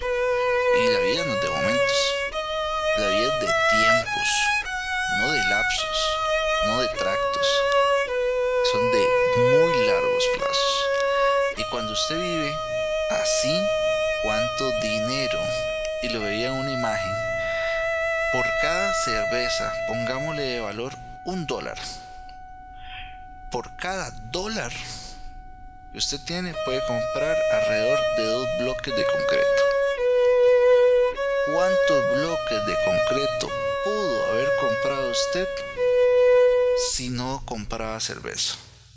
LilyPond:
\new Staff \with { instrumentName = "violin" } { \time 4/4 \tempo 4 = 52 b'4 cis''4 dis''4 e''8 gis''8 | fis''4 dis''4 cis''4 b'4~ | b'4 cis''4 dis''2~ | dis''2 e''2~ |
e''2 fis''2~ | fis''2. dis''4~ | dis''4 cis''4 b'4 cis''4 | dis''4 cis''2 b'4 | }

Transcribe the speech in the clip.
Y la vida no es de momentos. La vida es de tiempos, no de lapsos, no de tractos. Son de muy largos plazos. Y cuando usted vive así, ¿cuánto dinero? Y lo veía en una imagen por cada cerveza, pongámosle de valor un dólar. Por cada dólar que usted tiene puede comprar alrededor de dos bloques de concreto. ¿Cuántos bloques de concreto pudo haber comprado usted si no compraba cerveza?